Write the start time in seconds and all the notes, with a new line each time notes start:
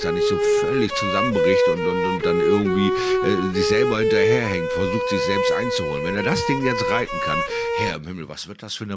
0.00 G#4
0.89 C#5
1.32 B4
1.75 A#4
2.21 G#4
2.64 F#4
3.53 G#4
3.97 A4
4.42 B4
6.16 A#4
6.60 B4
7.07 C#5
7.48 A#4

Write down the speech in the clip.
da nicht so völlig zusammenbricht und, und, und dann irgendwie äh, sich selber hinterherhängt, versucht sich selbst einzuholen. Wenn er das Ding jetzt reiten kann, Herr im Himmel, was wird das für eine